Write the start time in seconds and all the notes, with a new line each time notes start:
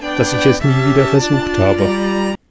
0.00 B3 D4 D5 G5
0.59 C#4 G4 E5 A5
1.18 D4 F4 D5
1.77 G3 A#5